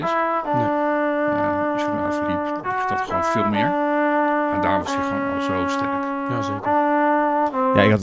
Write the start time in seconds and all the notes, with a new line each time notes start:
0.02 E4
0.45 D4
2.64 F#4
3.10 E4
3.52 D4
4.86 C#4
6.64 D4
7.52 C4